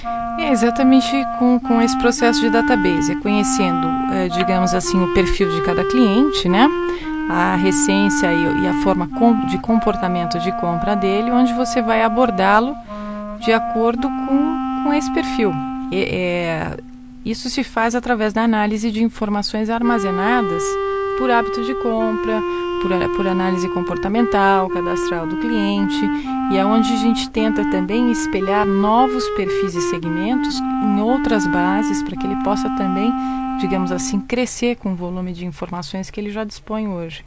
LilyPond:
\new Staff \with { instrumentName = "clarinet" } { \time 4/4 \tempo 4 = 56 ais4. c'8 d'4 c'4 | ais8 f'8 g'4 f'8 dis'8 d'4~ | d'8 c'8 ais2. | gis8 ais8 c'2 b4~ |
b2~ b8 g'4.~ | g'8 f'2 g'8 f'8 dis'8 | d'8 c'4 d'8 dis'8 g'8 gis'8 g'16 f'16 | dis'16 d'16 c'8 d'4 c'2 | }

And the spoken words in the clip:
É exatamente com, com esse processo de database, é conhecendo, é, digamos assim, o perfil de cada cliente, né? a recência e, e a forma com, de comportamento de compra dele, onde você vai abordá-lo de acordo com, com esse perfil. É, isso se faz através da análise de informações armazenadas por hábito de compra, por, por análise comportamental, cadastral do cliente, e é onde a gente tenta também espelhar novos perfis e segmentos em outras bases para que ele possa também digamos assim, crescer com o volume de informações que ele já dispõe hoje.